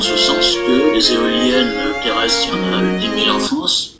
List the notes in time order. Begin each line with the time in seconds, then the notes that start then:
0.00 A3 F4 C5 F5
0.49 A#3 A#4 C#5
1.00 C4 D#4 G#4 D#5
1.50 C#4 F5
2.00 A#3 A#4
2.48 F#3 D#5
3.00 G#3 C4 G#4
3.23 F#4